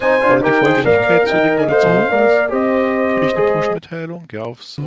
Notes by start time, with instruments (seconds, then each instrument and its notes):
0.00 tuba C4, trombone D#4, horn C5, trumpet G#5
0.20 tuba D4, trombone F4
0.40 tuba D#4, trombone G4, horn A#4, trumpet G5
0.62 trombone G#4, horn C5
0.84 tuba A#3, trombone A#4, horn D5, trumpet F5
1.25 tuba D#4, horn D#5, trumpet G5
1.57 trumpet G#5
1.67 tuba A3, trombone C5, trumpet F5
2.09 tuba A#3, trombone A#4, horn D5
2.48 tuba C4, trombone G4, horn C5, trumpet D#5
3.35 tuba G#3, trombone G#4